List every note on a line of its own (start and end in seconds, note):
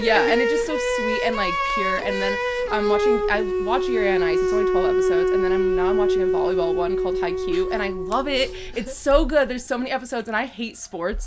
0.00 0.67 A#4
0.68 1.33 B4
1.33 2.00 C#5
2.02 2.67 B4
2.67 3.34 G#4
3.34 8.67 F#4